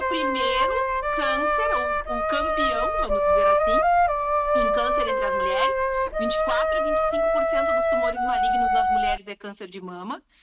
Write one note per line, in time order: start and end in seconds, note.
0.00 1.02 C5
1.02 2.03 D5
2.05 3.06 D#5
3.08 3.58 D5
3.58 3.82 D#5
3.82 4.07 F5
4.07 5.07 D5
5.07 6.09 C5
6.12 7.10 D#5
7.10 8.12 E5
8.14 9.15 F#5